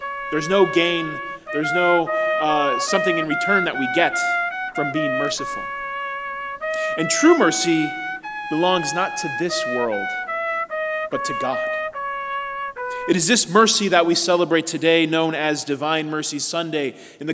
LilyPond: \new Staff \with { instrumentName = "trumpet" } { \time 4/4 \tempo 4 = 146 cis''2.~ cis''8 dis''8 | f''4 dis''4 cis''4 dis''4 | f''4 fis''4 f''4 fis''8 f''8 | dis''4 cis''2. |
dis''4 e''4 fis''2 | gis''2. dis''4 | fis''4 e''4 dis''4 cis''4 | dis''4 cis''2 b'4 | }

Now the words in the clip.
There's no gain, there's no uh, something in return that we get from being merciful. And true mercy belongs not to this world, but to God. It is this mercy that we celebrate today, known as Divine Mercy Sunday, in the